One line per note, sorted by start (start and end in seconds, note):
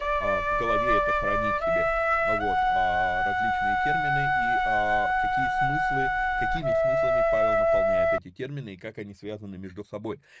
0.00 1.60 D5
1.60 2.39 E5
2.39 6.59 F#5
6.62 8.18 E5